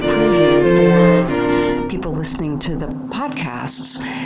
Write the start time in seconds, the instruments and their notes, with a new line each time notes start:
0.00 cello D3, viola F4, violin A#4 D5
0.32 cello D#3
0.61 cello F3, violin A4 C5
0.94 viola D#4
1.26 cello A#2, viola D4, violin F4 A#4